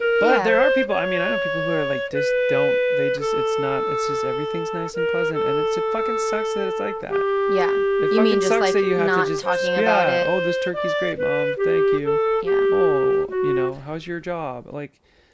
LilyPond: \new Staff \with { instrumentName = "clarinet" } { \time 4/4 \tempo 4 = 140 ais'4 c''4 cis''2~ | cis''4 b'2~ b'8 a'8~ | a'2.~ a'8 ais'8~ | ais'8 a'2.~ a'8~ |
a'8 g'2.~ g'8~ | g'2 c''2~ | c''4 d''4 b'4 g'4 | a'4 g'2 fis'4 | }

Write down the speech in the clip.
But Yeah. there are people. I mean, I know people who are like, just don't. They just, it's not. It's just everything's nice and pleasant, and it's, it fucking sucks that it's like that. yeah It you mean fucking just sucks like that you have not to just talking yeah, about it Oh, this turkey's great, mom. Thank you. yeah oh, you know, how's your job? Like,